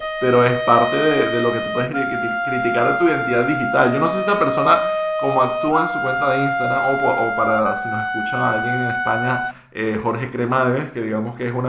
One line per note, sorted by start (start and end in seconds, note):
0.00 1.89 D#5
1.93 3.81 F5
3.81 5.71 D#5
5.71 7.61 F5
7.63 9.51 F#5